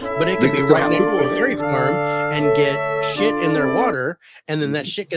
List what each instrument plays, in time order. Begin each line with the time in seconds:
0.00 tuba C#4, trombone E4, horn A4, trumpet E5
0.77 tuba D4, trombone F4, trumpet D5
1.21 trombone G4
1.55 tuba D3, trombone A4, horn D5
1.61 trumpet F5
2.35 tuba A3, horn C#5, trumpet E5
3.15 tuba D4, trombone F4, horn A4, trumpet D5
3.53 tuba C4, trombone E4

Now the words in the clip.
but it could be right next to a dairy farm and get shit in their water, and then that shit mm-hmm.